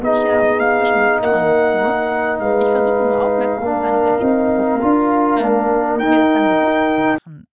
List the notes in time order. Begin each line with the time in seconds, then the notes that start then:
0.00 B3 D#4 G#4 D#5
0.59 F5
1.20 A#3 A#4 F#5
2.39 G#3 B4 F5
3.59 A#3 D4 A#4
4.19 C4 D#4
4.80 D4 F4
5.38 A#3 D4
5.98 D#4 G5